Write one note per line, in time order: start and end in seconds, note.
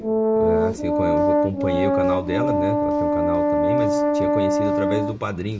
0.00 0.74 A3
0.77 1.51 D4
1.51 2.21 C#4
2.21 5.18 D4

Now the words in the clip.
né? É, assim, eu acompanhei o canal dela, né? Ela tem um canal também, mas tinha conhecido através do padrinho,